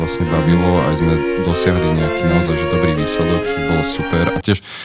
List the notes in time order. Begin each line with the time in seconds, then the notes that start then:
0.00 A#3 C#4 F4 A#4
0.25 C4 D#4
0.49 C#4 F4
0.73 C4 D#4
0.95 F4 A#4
1.02 C#4
1.48 C4 F#4 A4 D#5
1.71 A#3 A#4
1.94 A3 F4 C5 F5
2.20 F3
2.46 A#3 A#4 C#5
2.94 C4 D#4 G#4 D#5
3.44 C#4 F5
3.91 A#3 A#4 G5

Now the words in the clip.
vlastne bavilo, aj sme dosiahli nejaký naozaj že dobrý výsledok, čo bolo super. A tiež